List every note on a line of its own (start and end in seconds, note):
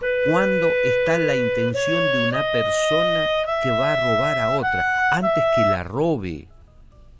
0.01 1.74 B4
1.74 2.31 C#5
2.32 3.45 D#5
3.45 4.60 E5
4.61 5.19 F#5
5.21 5.77 E5